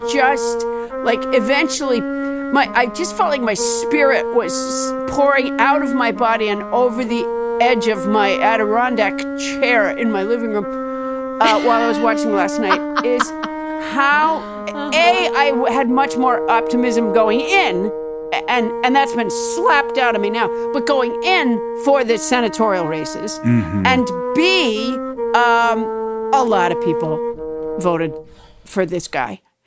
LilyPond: \new Staff \with { instrumentName = "bassoon" } { \time 4/4 \tempo 4 = 68 ais4 c'4 cis'4 gis4 | ais4 c'4 cis'4 gis4 | ais4 c'4 cis'2 | c'4 d'2 dis'4 |
gis4 ais4 dis2~ | dis4 ais2.~ | ais4 dis'2 b4 | c'8 ais8 a4 ais4 dis4 | }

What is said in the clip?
just like eventually. My, I just felt like my spirit was pouring out of my body and over the edge of my Adirondack chair in my living room uh, while I was watching last night. Is how a I had much more optimism going in, and and that's been slapped out of me now. But going in for the senatorial races, and b um, a lot of people voted for this guy.